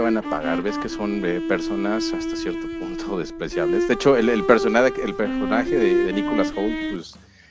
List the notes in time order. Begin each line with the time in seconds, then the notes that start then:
0.00 E4
0.23 D4
0.41 C4
0.66 D4
0.87 E4
3.51 F4
3.90 G4
5.23 C4
5.65 F4
6.09 D4
6.53 D#4